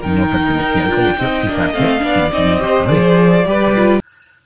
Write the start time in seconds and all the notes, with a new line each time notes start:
0.00 D#3 D#4 A#4 G5
0.60 D#4
0.88 D4 F4
1.17 C4 D#4 D#5
1.47 A#3 D4
1.73 A3 C4 F5
1.99 B3 D4 D5
2.32 C4 D#4 D#5
2.59 G4 C5
2.86 F3 G#4 D5
3.45 G3 G4 B4
3.74 F4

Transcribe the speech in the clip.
no pertenecía al colegio, fijarse si no tenía cascabel. Porque